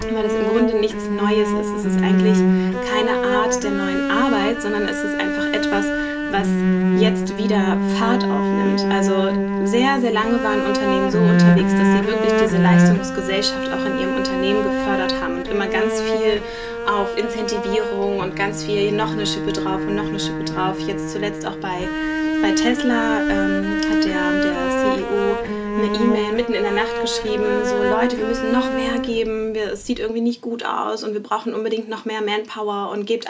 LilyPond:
\new Staff \with { instrumentName = "cello" } { \time 4/4 \tempo 4 = 66 a4 gis4 fis4 b4 | cis'4 d'2 fis4 | g2.~ g16 c'8.~ | c'16 f8 g8 a8 f8 c'4.~ c'16~ |
c'4 a4 ais2 | dis1 | dis'4 d'4 dis'8 d'8 c'8 ais8 | gis4 ais4 b4 c'4 | }